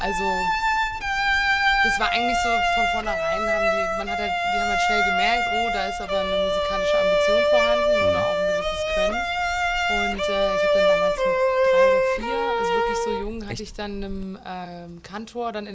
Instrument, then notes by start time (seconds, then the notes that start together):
violin
0.00 A5
1.00 G5
2.00 F5
3.05 E5
4.05 F5
6.08 D5
8.61 D#5
9.12 F5
10.17 D5
11.17 C5
12.21 A#4